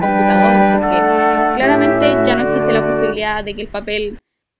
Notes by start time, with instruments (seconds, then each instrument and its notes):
0.00 cello G3, horn D4, trumpet B4, flute G5
0.80 cello A3, trumpet A4, flute F#5
1.59 cello A2, horn C#4, trumpet G4, flute E5
2.00 trumpet F#4
2.37 cello D3, horn A3, flute D5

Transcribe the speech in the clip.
computador porque claramente ya no existe la posibilidad de que el papel